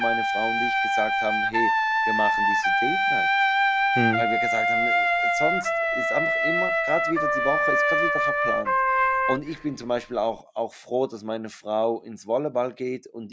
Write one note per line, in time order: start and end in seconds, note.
0.00 1.50 G5
1.53 2.63 A5
2.63 4.12 G5
4.12 5.62 F5
5.64 7.14 E5
7.15 8.65 D5
8.66 9.41 C5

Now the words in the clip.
meine Frau und ich gesagt haben, hey, wir machen diese Date Night. mhm, Weil wir gesagt haben, sonst ist einfach immer, gerade wieder die Woche, ist gerade wieder verplant. Und ich bin zum Beispiel auch, auch froh, dass meine Frau ins Volleyball geht und